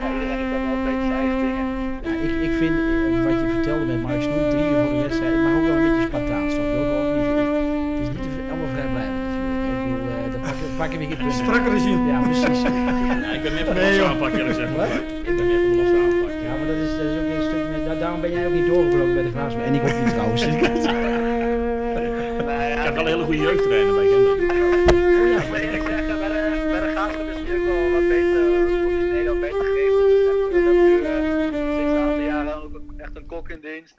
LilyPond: \new Staff \with { instrumentName = "viola" } { \time 4/4 \tempo 4 = 59 c'2 e'2 | d'4 e'4 d'2 | c'2. b4~ | b4 dis'2 f'4 |
dis'2 f'4 ais4~ | ais2. g'4 | f'4 dis'2 f'4~ | f'4 g'4 f'8 dis'8 d'4 | }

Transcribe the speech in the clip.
ja, iedereen heeft daar wel een beetje zijn eigen dingen. Ja, ik, ik vind eh, wat je vertelde met Mark Snoei, drie uur voor de wedstrijd, het mag ook wel een beetje Spartaans, toch Wilco, of niet? Eh, Het is niet te- allemaal vrijblijvend natuurlijk. Hè? Ik bedoel, eh daar pakken, pakken we geen punten. Strakke regime. Ja, precies. Ja, ik ben meer van de Nee, losse aanpak, eerlijk gezegd. Maar Ik ben meer van de losse aanpak. Ja, maar dat is, dat is ook weer een stuk meer. da- daarom ben jij ook niet doorgebroken bij de glazen. En ik ook niet trouwens. Nou, ja, Ik heb wel een hele goede jeugdtrainer bij Gendring. oh ja, Ik moet eerlijk zeggen, bij de, bij de graafschap is het nu ook wel wat beter, wat professioneler, wat beter geregeld. Dus echt, eh, we hebben nu eh, sinds een aantal jaren ook echt een kok in dienst.